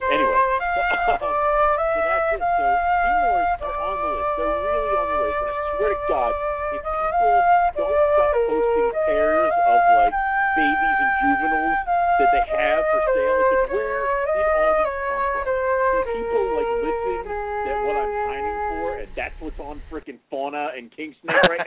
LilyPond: \new Staff \with { instrumentName = "flute" } { \time 4/4 \tempo 4 = 101 c''4 f''4 d''4 e''4 | f''2 d''2~ | d''2.~ d''8 dis''8 | f''4 d''4 ais'4 dis''4 |
f''4 g''2. | f''4 dis''4 c''4 cis''4 | dis''4 cis''4 c''4 ais'4~ | ais'4 gis'2. | }